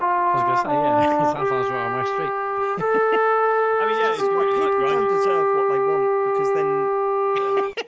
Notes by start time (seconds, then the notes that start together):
0.00 F4
0.65 D4
1.37 G4
2.79 A4
4.17 G4